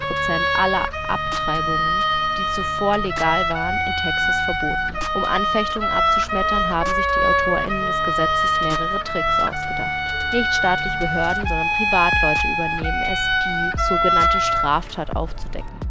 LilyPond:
\new Staff \with { instrumentName = "oboe" } { \time 4/4 \tempo 4 = 131 cis''2 dis''2~ | dis''2~ dis''8. e''4 fis''16~ | fis''2~ fis''8. dis''4~ dis''16~ | dis''8. e''4 dis''4 cis''4~ cis''16~ |
cis''8. dis''2. e''16~ | e''8. fis''2.~ fis''16~ | fis''4 gis''2. | fis''2 e''2 | }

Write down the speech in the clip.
Prozent aller Abtreibungen die zuvor legal waren, in Texas verboten. Um Anfechtungen abzuschmettern, haben sich die AutorInnen des Gesetzes mehrere Tricks ausgedacht. Nicht staatliche Behörden, sondern Privatleute übernehmen es, die sogenannte Straftat aufzudecken.